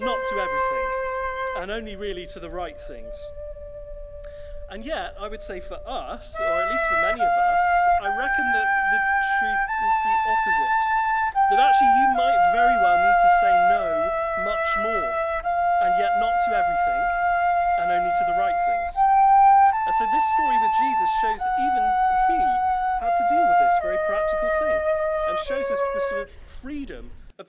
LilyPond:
\new Staff \with { instrumentName = "flute" } { \time 4/4 \tempo 4 = 73 c''2 d''2~ | d''2.~ d''8. e''16~ | e''8. f''4 g''2 a''16~ | a''4.~ a''16 g''4 f''4~ f''16~ |
f''8. e''2 f''4~ f''16~ | f''2. g''4 | a''2 fis''2 | f''4 dis''2 cis''4 | }